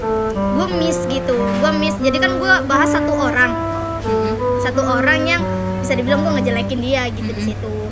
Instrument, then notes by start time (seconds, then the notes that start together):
bassoon
0.00 A3
0.33 G3
0.69 F3
1.35 G3
1.99 C4
2.69 D4
3.39 E4
4.03 A3
4.36 B3
4.73 C4
5.37 F#3
6.05 G3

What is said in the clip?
gue miss gitu gue miss. Jadi kan gue bahas satu orang. Mm-mm. satu orang yang bisa dibilang gue ngejelekin dia gitu di Mm-mm. situ.